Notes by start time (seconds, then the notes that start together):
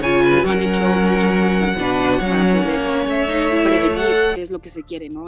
0.00 C#3 F4 C#5 G#5
0.24 B4
0.45 F#3 C#4 A#4 F#5
1.76 B2 D4 B4
2.18 F#3 C#5
2.25 C#4
2.62 A#3
3.06 A3 E5
3.28 D#4
3.50 E4
3.91 A4 F#5